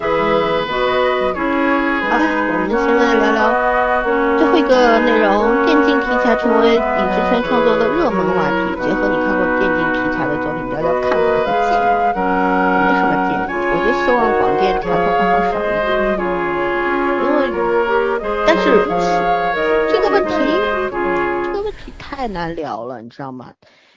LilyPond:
<<
  \new Staff \with { instrumentName = "flute" } { \time 4/4 \tempo 4 = 89 e''4 dis''4 cis''4 b'4 | cis''4 dis''4 cis''4 b'4 | cis''4 dis''4 e''8 dis''8 cis''4~ | cis''4 b'2. |
dis''4 f''4 fis''2 | gis''4 fis''4 f''4 dis''4 | cis''2. dis''4 | f''4 dis''2 cis''4 | }
  \new Staff \with { instrumentName = "oboe" } { \time 4/4 b'2 gis'2 | fis'2. gis'4 | fis'2 b'2 | ais'4 fis'2. |
b'2 ais'2 | cis''4. c''8 cis''4 c''4 | gis'2 ais'4 c''4 | cis''2 c''4 gis'4 | }
  \new Staff \with { instrumentName = "clarinet" } { \time 4/4 gis'4 fis'4 e'4 dis'4 | cis'4 b4 cis'4 dis'4 | cis'4 b8 cis'8 b4 gis'4 | fis'8 e'8 dis'2. |
fis'4 gis'4 cis'2 | f'4 fis'4 gis'4. fis'8 | f'2~ f'8 g'8 gis'4~ | gis'4 ais'8 fis'8 dis'8 gis'16 fis'16 f'4 | }
  \new Staff \with { instrumentName = "bassoon" } { \time 4/4 e4 b4 cis'4 gis4 | ais4 b4 ais4 gis4 | ais4 b8 ais8 gis8 fis8 e4 | fis4 b,2. |
b8 ais8 gis4 fis2 | cis4 dis4 f8 fis8 gis4 | cis4 cis'8 c'8 ais4 gis8 fis8 | f4 dis4 gis4 cis4 | }
>>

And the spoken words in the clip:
嗯。嗯，好了，我们现在聊聊最后一个内容：电竞题材成为影视圈创作的热门话题。结合你看过的电竞题材的作品，聊聊看法和建议。我没什么建议，我就希望广电条条框框少一点。嗯，因为对对，但是是这个问题，嗯，这个问题太难聊了，你知道吗？